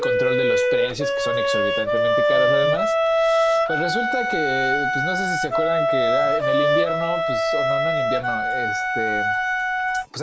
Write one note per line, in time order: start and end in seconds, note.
0.00 0.91 B4
0.99 1.85 C#5
1.85 2.76 D5
2.76 3.67 E5
3.67 5.49 F#5
5.49 6.40 E5
6.40 6.85 D5
6.85 8.21 E5
8.21 10.03 F#5